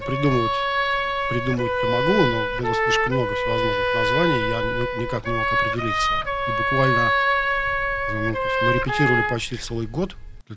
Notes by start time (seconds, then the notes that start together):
0.00 C#5
1.57 B4
2.63 A4
3.10 B4
5.24 C#5
5.77 D#5
6.25 C#5
8.33 C5
8.87 G#4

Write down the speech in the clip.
придумывать придумывать-то могу, но было слишком много всевозможных названий, я ни- никак не мог определиться. И буквально, ну, то есть мы репетировали почти целый год для